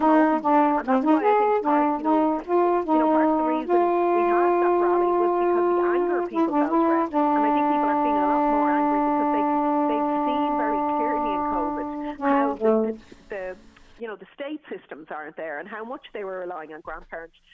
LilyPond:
\new Staff \with { instrumentName = "saxophone" } { \time 4/4 \tempo 4 = 148 dis'4 d'4 c'8 dis'8 gis'4 | d'4 dis'4 f'4 dis'4~ | dis'4 f'2.~ | f'2.~ f'8 e'8 |
d'8 e'4 d'2~ d'8~ | d'1~ | d'1~ | d'2 cis'4 a4 | }